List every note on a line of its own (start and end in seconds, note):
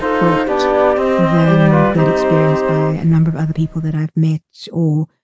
0.00 0.47 D#4
0.00 0.47 F4
0.00 0.46 A4
0.00 0.48 C5
0.46 0.97 B3
0.46 0.96 D4
0.46 1.20 G4
0.46 0.98 D5
0.96 1.45 C4
0.96 1.46 C4
0.96 1.45 D#5
1.22 1.70 C5
1.45 1.95 G3
1.45 1.71 G4
1.45 1.95 D5
1.70 1.95 F4
1.70 1.95 B4
1.95 2.94 C4
1.95 2.94 D#4
1.95 2.95 G4
1.95 2.95 C5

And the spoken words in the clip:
fraught than that experienced by a number of other people that I've met or